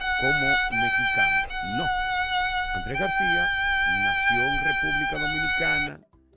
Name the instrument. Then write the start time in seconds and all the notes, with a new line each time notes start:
violin
0.00 F#5
0.70 G5
1.49 F#5
2.93 G5
5.14 F#5